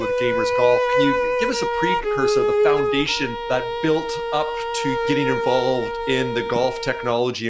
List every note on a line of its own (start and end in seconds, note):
0.00 1.51 B4
1.51 2.02 A#4
2.03 3.05 G#4
3.06 7.11 A#4